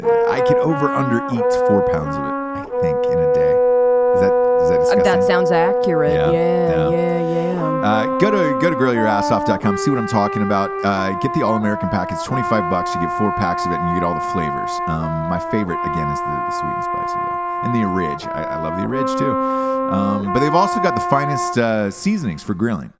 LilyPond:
\new Staff \with { instrumentName = "trombone" } { \time 4/4 \tempo 4 = 89 ais8 b8 cis'4 b4 cis'4 | b1~ | b2.~ b16 c'8.~ | c'4~ c'16 d'4 g'4.~ g'16~ |
g'16 f'4 e'4 f'4.~ f'16~ | f'2~ f'16 e'4 f'8.~ | f'2. e'4 | c'2 f'2 | }